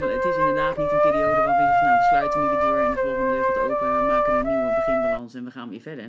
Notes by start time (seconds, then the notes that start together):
0.00 C5
0.76 D5
1.10 D#5
1.47 F5
2.21 D5
2.96 C5
3.69 D5
4.43 E5